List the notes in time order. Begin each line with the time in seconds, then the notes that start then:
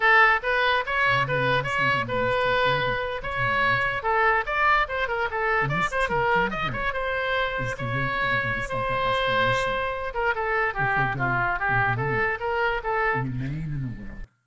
0.00 A4
0.43 B4
0.86 C#5
1.27 B4
1.63 C#5
2.08 B4
3.23 C#5
4.03 A4
4.45 D5
4.88 C5
5.08 A#4
5.30 A4
5.68 D5
5.91 C5
6.08 A#4
6.50 D#5
6.72 C#5
6.93 C5
7.77 C#5
8.68 C5
10.13 A#4
10.34 A4
10.74 G4
11.18 F4
11.59 G4
11.97 A4
12.39 A#4
12.83 A4